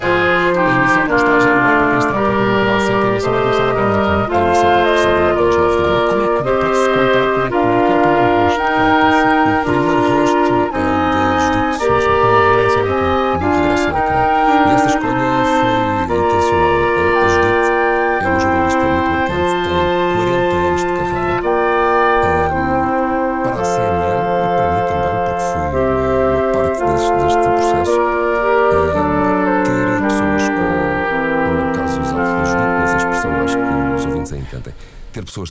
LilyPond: <<
  \new Staff \with { instrumentName = "flute" } { \time 4/4 \tempo 4 = 56 c''4 d''2 dis''4 | f''8 dis''8 d''4 dis''4 f''4 | g''4 ais''4 gis''4 ais''4 | gis''4 g''4 a''4 ais''4 |
g''2 a''2 | g''2 f''2 | e''4 f''4 d''4. c''8 | ais'2 a'4 ais'4 | }
  \new Staff \with { instrumentName = "oboe" } { \time 4/4 gis'8 g'8 f'4 ais'4 c''8 ais'8 | c''4 ais'4 c''4 ais'4~ | ais'2 dis''4 d''4 | dis''8 f''8 ais'4 c''4 d''4~ |
d''4 c''2~ c''8. e''16 | d''4 c''2.~ | c''2 ais'4 a'4 | g'2 f'2 | }
  \new Staff \with { instrumentName = "clarinet" } { \time 4/4 f'8 dis'8 d'4 g'2 | f'2 g'4 f'4 | dis'4 f'4 dis'4 g'4~ | g'8 f'8 dis'2 f'4~ |
f'4 e'4 f'2~ | f'4 e'4 a'2 | g'4 f'4. g'8 d'4~ | d'4 c'2 cis'4 | }
  \new Staff \with { instrumentName = "bassoon" } { \time 4/4 f4 ais8 a8 g4 a8 g8 | a4 ais4 c'4 d'4 | dis'4 d'4 c'4 ais4 | c'8 d'8 dis'8 d'8 c'4 ais4~ |
ais4 c'4 f2 | ais4 c'4 f2 | c'4 a4 ais4 fis4 | g8 f8 e4 f4 ais,4 | }
>>